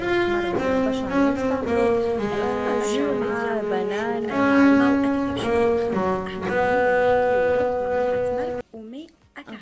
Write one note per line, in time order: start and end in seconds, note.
0.00 0.54 F4
0.58 1.09 C4
1.09 1.35 C#4
1.35 1.62 C4
1.67 2.18 A#3
2.18 4.30 G#3
4.30 5.37 C#4
5.42 5.93 A#3
5.93 6.46 F#3
6.48 8.61 B3